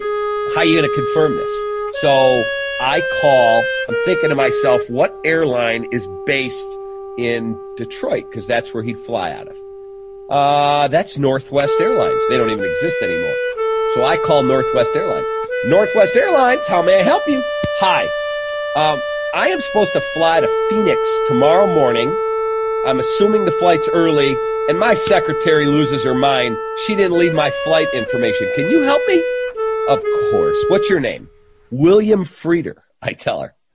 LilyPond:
\new Staff \with { instrumentName = "clarinet" } { \time 4/4 \tempo 4 = 62 gis'2 cis''4 c''4 | ais'8 gis'8 g'2.~ | g'1 | a'4 b'4 a'2 |
b'4 d''2. | cis''4 a'2.~ | a'1 | b'16 cis''8. b'4. a'8 gis'4 | }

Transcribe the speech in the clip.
How are you going to confirm this? So I call, I'm thinking to myself, what airline is based in Detroit? Because that's where he'd fly out of. Uh, that's Northwest Airlines. They don't even exist anymore. So I call Northwest Airlines. Northwest Airlines, how may I help you? Hi. Um, I am supposed to fly to Phoenix tomorrow morning. I'm assuming the flight's early, and my secretary loses her mind. She didn't leave my flight information. Can you help me? Of course. What's your name? William Frieder, I tell her.